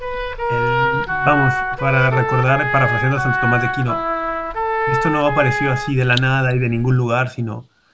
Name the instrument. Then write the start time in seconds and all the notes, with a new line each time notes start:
oboe
0.00 B4
0.38 A#4
1.07 F#4
1.78 B4
2.11 A4
2.45 G#4
3.15 F#4
3.87 E4
4.54 A4
5.24 G#4